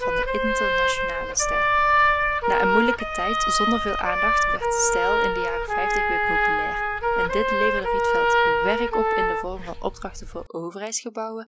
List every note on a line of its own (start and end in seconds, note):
0.00 0.26 B4
0.26 1.34 C5
1.39 2.42 D5
2.42 2.96 A#4
2.99 4.04 D#5
4.04 4.58 D5
4.60 5.68 A#4
5.68 7.01 G#4
7.01 7.28 A#4
7.28 7.82 C5
7.83 8.91 A#4
8.91 9.45 A4